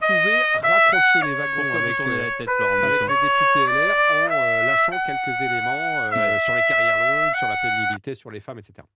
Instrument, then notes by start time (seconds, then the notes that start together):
trumpet
0.01 D#5
0.62 E5
0.92 F#5
1.21 C#5
2.46 B4
3.08 C#5
3.67 D5
4.29 E5
4.91 F#5
6.11 E5
7.33 F#5